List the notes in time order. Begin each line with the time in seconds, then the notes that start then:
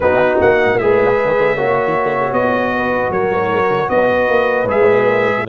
0.00 B3 D#4 F#4 B4
0.40 A#3 F#5
0.78 G#3 G#4 B4 E5
1.56 A#3 F#4 C#5
2.32 B3 D#5
2.75 B4
3.09 F#3 A#4 C#5
3.89 B3 B4 D#5
4.28 A#3
4.67 G#3 G#4 E5